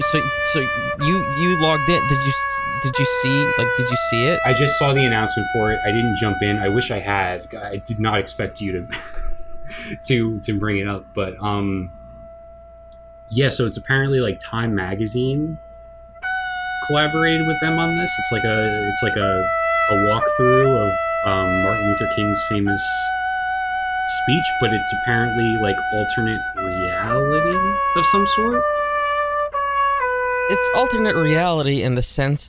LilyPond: \new Staff \with { instrumentName = "trumpet" } { \time 4/4 \tempo 4 = 61 d''4 cis''2 b'4 | e''4 fis''2 e''4~ | e''1~ | e''1~ |
e''8 fis''2. e''8~ | e''8 d''8 e''2 fis''4~ | fis''2. e''8 d''8 | cis''4 d''4 cis''8 b'4. | }